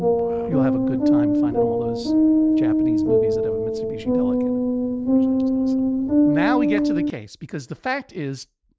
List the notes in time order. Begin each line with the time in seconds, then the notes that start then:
0.00 A#3
0.51 C4
0.99 D4
1.53 A#3
2.04 D#4
3.06 A3
4.05 B3
5.06 C4
6.08 D4